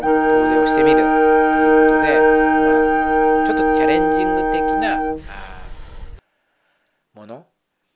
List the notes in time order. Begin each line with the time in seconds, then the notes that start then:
0.00 D#3 D#4 A#4 G5